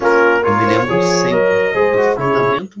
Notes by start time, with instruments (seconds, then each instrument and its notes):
0.00 tuba A#3, trombone C#4, horn F4, trumpet A#4
0.42 trombone F4, horn A#4, trumpet C#5
0.65 horn C5
0.87 tuba F3, trombone G#4, horn C#5
1.30 tuba F#3, trombone A#4, trumpet D#5
1.74 tuba G#3, trombone G#4, horn C5
1.97 trombone F#4
2.16 tuba C#3, trombone E4, horn G#4, trumpet C#5